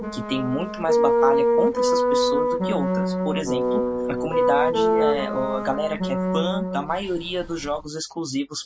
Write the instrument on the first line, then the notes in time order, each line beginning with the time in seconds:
bassoon
0.00 G#3
0.86 A#3
1.73 B3
2.59 F#3
3.43 B2
4.29 B3
4.71 A3
5.16 G#3
5.99 F#3